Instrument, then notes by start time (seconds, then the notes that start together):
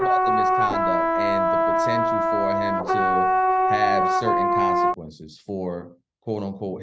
trombone
0.00 F#4
0.72 E4
2.87 F#4
4.24 F4